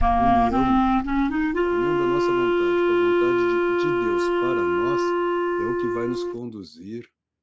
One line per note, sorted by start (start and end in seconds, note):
0.01 0.51 A#3
0.51 1.03 C4
1.04 1.29 C#4
1.29 1.53 D#4
1.53 6.36 F4